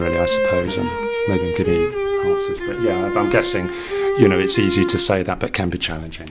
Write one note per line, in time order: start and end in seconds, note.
0.00 0.65 C5
0.66 1.63 A#4
1.63 1.93 G#4
1.93 2.57 G4
2.59 3.88 F4
3.88 4.52 G4
4.52 5.17 F4